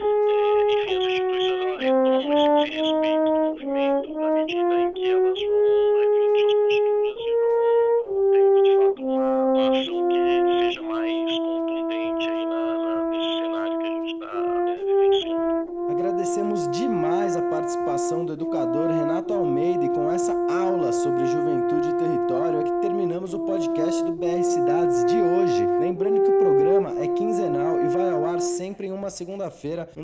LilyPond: \new Staff \with { instrumentName = "horn" } { \time 4/4 \tempo 4 = 67 gis'4 fis'4 c'8 d'8 dis'4 | cis'8 dis'8 f'8 fis'8 gis'2 | ais'4 g'4 c'4 f'4 | e'1 |
f'8 g'8 e'8 f'2~ f'8~ | f'8 e'4 f'2~ f'8~ | f'2 e'4 f'4~ | f'4 g'4 f'2 | }